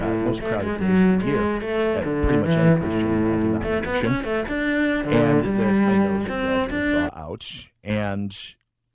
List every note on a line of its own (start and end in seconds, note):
0.00 0.39 A2
0.40 0.60 A3
0.61 0.79 G#3
0.79 1.20 F#3
1.21 1.61 G#3
1.61 2.01 A3
2.04 2.44 D3
2.44 2.81 E3
2.81 3.62 A2
3.62 3.83 A3
3.85 4.04 B3
4.04 4.24 C#4
4.24 4.44 A3
4.48 5.04 D4
5.04 5.44 D3
5.44 6.25 G3
6.29 6.69 C4
6.70 7.09 D4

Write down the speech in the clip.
uh, most crowded days of the year at pretty much any Christian uh, denomination and the, my nose would gradually thaw out, and